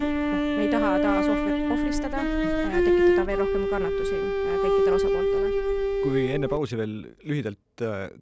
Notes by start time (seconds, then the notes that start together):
0.00 D4
2.15 D#4
2.71 F4
3.30 G4